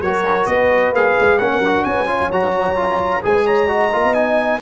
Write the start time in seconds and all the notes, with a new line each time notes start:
0.00 F#3 F#4 A#4 C#5
0.46 B3 B4 D#5
0.92 A#3 G#4 F5
1.19 G#3
1.38 A#3 C#4 A#4 F#5
1.58 F#3 F#4
1.84 C#4 B4 G#5
2.07 F4 C#5
2.31 F#3 F#4 A#5
2.76 F4
3.22 G#3 G#4 C5 G#5
3.33 B4
3.46 C#5 A#5
3.67 F#4 D#5
3.92 A#3 F4
4.04 B3
4.14 D#4 G#5